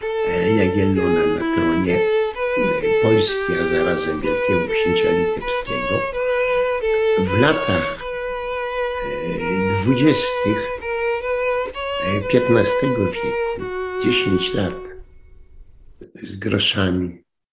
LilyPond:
\new Staff \with { instrumentName = "violin" } { \time 4/4 \tempo 4 = 128 a'2 gis'4 e'4 | a'4 b'4 a'4 g'4~ | g'4 b'4 a'4. b'8 | cis''4 b'4. a'4 b'8 |
cis''4 b'2. | ais'4 b'2 ais'4 | b'4 cis''4 b'2 | ais'4 fis'2. | }